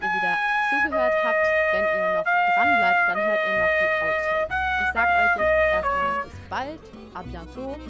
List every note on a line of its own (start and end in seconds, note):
0.00 0.90 G#5
0.91 2.25 D#5
2.25 3.14 F5
3.14 4.49 D#5
4.49 4.94 F#5
4.95 5.38 F5
5.38 5.82 D#5
5.82 6.27 C#5